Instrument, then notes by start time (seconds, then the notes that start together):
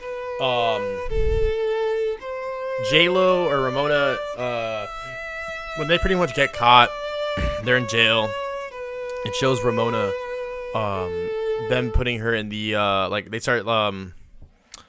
violin
0.00 B4
1.09 A4
2.20 C5
3.27 D5
4.39 E5
6.53 D5
7.64 C#5
8.71 B4
10.93 A4